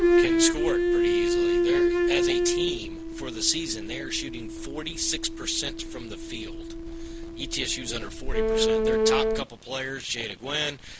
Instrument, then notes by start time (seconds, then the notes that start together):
viola
0.00 F4
0.26 E4
0.56 F4
2.76 E4
8.32 A3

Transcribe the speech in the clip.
can score it pretty easily. They're as a team for the season, they are shooting 46% from the field. ETSU's under 40%. Their top couple players, Jada Gwynn,